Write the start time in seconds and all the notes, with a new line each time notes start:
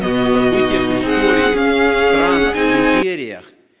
0.00 B2 B3 F#4 D#5
0.52 D#4
1.02 C4 G#4
1.08 F#5
1.53 C#4 F5
2.29 F#5
2.54 C4 D#4 G#5